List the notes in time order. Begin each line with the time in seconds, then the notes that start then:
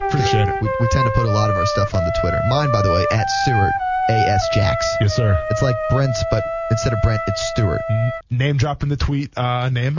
0.00 G4
0.63 C5
1.25 D5
1.91 E5
2.53 D5
3.16 G5
3.78 F#5
4.41 E5
5.06 D#5
6.02 E5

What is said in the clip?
Appreciate it. We, we tend to put a lot of our stuff on the Twitter. Mine, by the way, at Stuart AS Jax. Yes, sir. It's like Brent's, but instead of Brent, it's Stuart. N- name dropping the tweet uh, name.